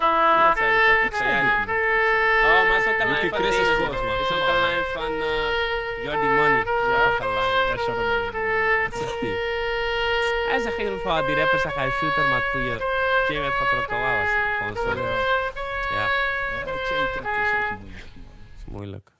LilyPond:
\new Staff \with { instrumentName = "oboe" } { \time 4/4 \tempo 4 = 108 e'4 a'4 gis'4 a'4~ | a'2 ais'4 c''4~ | c''4 ais'2 a'4 | ais'4 c''4 ais'4 a'4 |
ais'1 | c''4 cis''2 c''4 | cis''4 gis'4. ais'8 c''4 | cis''2 c''4 gis'4 | }